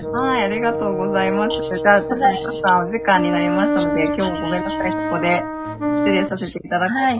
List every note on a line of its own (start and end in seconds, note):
0.00 3.13 D#3
3.13 4.18 D4
4.19 5.77 D#4
5.79 6.29 D4